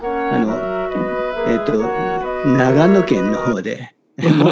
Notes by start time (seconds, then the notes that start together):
0.00 A#3 C#4 C#5 F#5
0.45 F#3 F#4 A#4 E5
0.89 B3 B4 D#5
1.31 A#3 G#4 E5
1.55 G#3
1.77 A#3 F#4 C#5 F#5
2.20 B3 B4 D#5
2.66 A#3 C#5 E5
3.07 B3 B4 D#5
3.33 A#4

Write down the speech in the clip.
あの、えっと、長野県の方で、